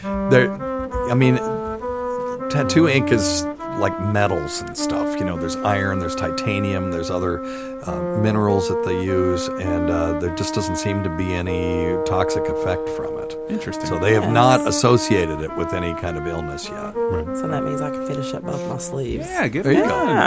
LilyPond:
\new Staff \with { instrumentName = "bassoon" } { \time 4/4 \tempo 4 = 101 g4 c'8 b8 a4 b4 | c'4 d'4 e'4 f'4 | d'4 c'2.~ | c'4~ c'16 f4 ais4 c'8.~ |
c'16 d'4 dis'2 dis8.~ | dis2. dis'4 | d'4 dis'4 e'4 f'4 | gis8 ais8 c'2 f4 | }